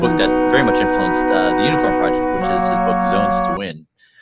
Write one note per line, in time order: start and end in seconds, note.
0.00 2.37 B2
0.00 2.39 D#4
0.00 3.57 F#4
0.00 2.41 B4
2.37 3.57 F#3
2.37 3.57 A#3
2.37 3.57 C#5